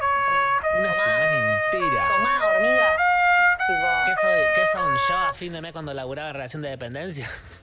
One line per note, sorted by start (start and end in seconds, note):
0.00 0.59 C#5
0.63 1.79 D#5
1.79 2.39 C#5
2.40 2.97 D#5
2.97 3.56 F5
3.58 4.16 F#5
4.16 4.76 D#5
4.76 5.35 C#5